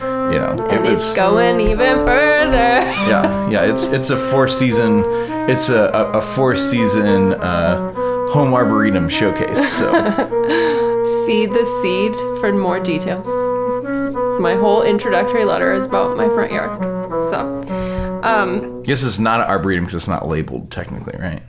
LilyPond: \new Staff \with { instrumentName = "bassoon" } { \time 4/4 \tempo 4 = 102 c'4 a4 f4 d4 | c4 g4 c4 c'4 | ais4 dis'4 gis4 cis'8 b8 | ais8 gis8 fis8 b4 cis'4 dis'8~ |
dis'8 e'4 ais2 b8~ | b4. fis4 b4 cis'8 | b8 ais4 b4 c'8 b8 ais8 | gis8 fis8 e8 cis8 fis4 b,4 | }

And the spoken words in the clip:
You know, And it's going even further. yeah yeah it's it's a four season it's a a, a four season uh, home arboretum showcase. So. See the seed for more details. My whole introductory letter is about my front yard. So, um, Yes, it's not an arboretum because it's not labeled technically, right?